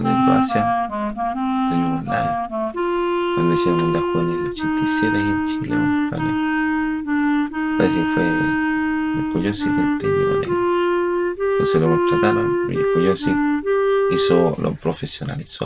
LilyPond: \new Staff \with { instrumentName = "clarinet" } { \time 4/4 \tempo 4 = 132 c'4 ais4 gis8 ais8 c'4~ | c'8 ais4 a8 f'2~ | f'2 dis'2~ | dis'8 d'4 dis'2 d'8~ |
d'8 dis'2.~ dis'8~ | dis'4 d'4 g'4 f'4~ | f'4 g'4 f'2 | g'4 d'4 g'2 | }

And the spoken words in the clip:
de Croacia, de Yugoslavia. Cuando hicieron el Mundial Juvenil el 87 aquí en Chile, compadre. Parece que fue Miscoyosi que el técnico de. Entonces lo contrataron y sí hizo, lo profesionalizó